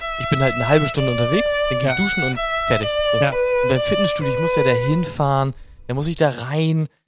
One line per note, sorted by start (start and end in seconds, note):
0.00 0.94 E5
0.97 1.86 D5
1.86 2.33 F#5
2.35 2.81 E5
2.81 3.28 D5
3.31 3.74 B4
3.74 4.20 D5
4.20 5.14 B4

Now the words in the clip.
ich bin halt eine halbe Stunde unterwegs, dann gehe Ja. ich duschen und fertig. So. Ja. Und beim Fitnessstudio, ich muss ja da hinfahren, dann muss ich da rein,